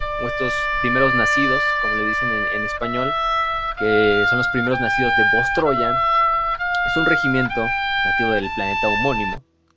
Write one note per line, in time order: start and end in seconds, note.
0.00 2.80 D5
2.81 3.75 E5
3.76 4.70 F5
4.71 5.64 G5
5.64 6.58 E5
6.58 7.49 F5
7.49 8.42 G5
8.42 9.36 A5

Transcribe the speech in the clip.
o estos primeros nacidos, como le dicen en, español, que son los primeros nacidos de Bostroya, es un regimiento nativo del planeta homónimo,